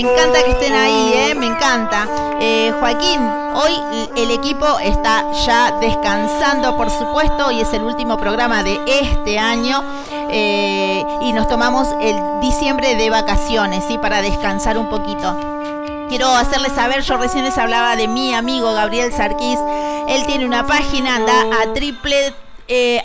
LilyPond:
\new Staff \with { instrumentName = "trombone" } { \time 4/4 \tempo 4 = 88 b4 a4 e'4 d'4~ | d'2 cis'4 d'4~ | d'1~ | d'4.~ d'16 cis'4 d'4~ d'16~ |
d'1~ | d'1 | cis'4 fis'2 e'4 | d'2 cis'4 a4 | }